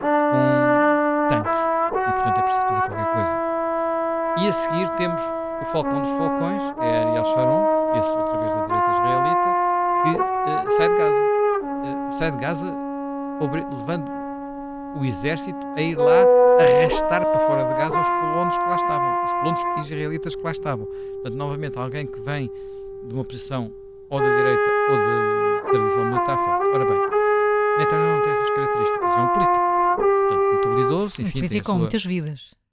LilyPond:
\new Staff \with { instrumentName = "trombone" } { \time 4/4 \tempo 4 = 62 d'4. e'8 fis'4 e'4~ | e'2 cis'4 dis'4~ | dis'4 f'4. fis'8 gis'4 | cis'1~ |
cis'8 b4 dis'4 f'4.~ | f'8 g'2.~ g'8~ | g'4 gis'4. g'8 f'8 g'8 | gis'2 f'4 g'4 | }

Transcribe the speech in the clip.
com tanques, e portanto é preciso fazer qualquer coisa. E a seguir temos o Falcão dos Falcões, que é Ariel Sharon, esse outra vez da direita israelita, que uh, sai de Gaza. Uh, sai de Gaza levando o exército a ir lá arrastar para fora de Gaza os colonos que lá estavam, os colonos israelitas que lá estavam. Portanto, novamente, alguém que vem de uma posição ou da direita ou de tradição militar forte. Ora bem, Netanyahu não tem essas características, é um político. Portanto, muito habilidoso, enfim. Um político com sua... muitas vidas.